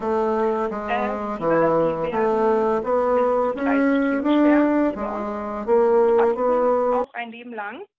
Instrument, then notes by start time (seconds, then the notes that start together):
bassoon
0.00 A3
0.70 G#3
1.39 E3
2.11 A3
2.83 B3
3.55 C#4
4.23 D4
4.95 G#3
5.66 A#3
6.35 B3